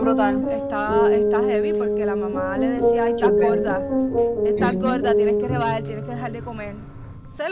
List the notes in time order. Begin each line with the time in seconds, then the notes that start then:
0.00 C4
0.42 C#4
0.88 G#3
2.32 C#4
2.55 C4
2.80 A#3
3.21 G#3
3.66 C#4
3.89 C4
4.14 A#3
4.35 G#3
4.59 F#3
5.01 G#3
5.48 C#3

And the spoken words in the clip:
brutal. está, está heavy porque la mamá le decía, ay, estás gorda, estás gorda, tienes que rebajar, tienes que dejar de comer. ¿Sabes